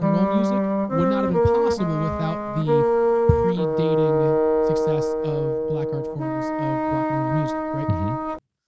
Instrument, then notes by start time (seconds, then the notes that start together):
bassoon
0.00 G3
0.88 C4
1.32 A#3
1.76 G#3
2.66 A#3
3.55 D#3
6.18 D#4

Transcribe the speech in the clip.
and roll music would not have been possible without the predating success of black art forms of rock and roll music, right? Mhm.